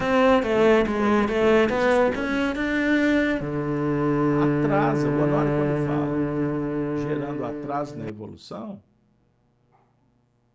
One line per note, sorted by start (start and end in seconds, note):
0.00 0.42 C4
0.43 0.85 A3
0.86 1.28 G#3
1.28 1.69 A3
1.69 2.12 B3
2.14 2.55 C#4
2.55 3.40 D4
3.40 8.08 D3